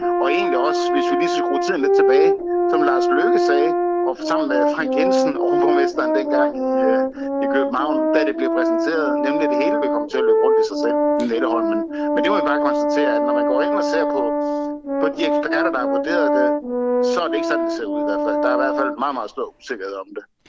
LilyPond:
\new Staff \with { instrumentName = "horn" } { \time 4/4 \tempo 4 = 101 f'2. g'4 | f'2. dis'8 d'8 | c'4 f'4 dis'8 d'8 c'4 | cis'4 dis'4 e'4 d'4~ |
d'4 a'4 d'4 e'4 | d'1~ | d'4 cis'8 d'8 e'8 cis'8 d'4 | b4 e'4 d'2 | }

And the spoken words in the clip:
og egentlig også, hvis vi lige skal skrue tiden lidt tilbage, som Lars Løkke sagde, og sammen med Frank Jensen, overborgmesteren dengang i, øh, i København, da det blev præsenteret, nemlig at det hele vil komme til at løbe rundt i sig selv i Netteholmen. Men det må man bare konstatere, at når man går ind og ser på, på de eksperter, der har vurderet det, så er det ikke sådan, det ser ud i hvert fald. Der er i hvert fald meget, meget stor usikkerhed om det.